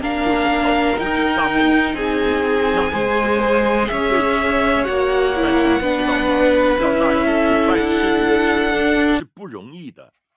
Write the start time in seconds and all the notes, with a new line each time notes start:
0.00 A#3 D4 A#4 F5
0.96 D#4 G5
1.94 C4 G#4 G#5
2.91 G#3 G#4 C5
3.88 C#4 C#5 E5
4.84 A#3 F#4 F#5
5.35 E4
5.80 B3 D4 B4
6.77 C#4 E4 E5
7.26 A4
7.74 D4 F#5
8.73 D4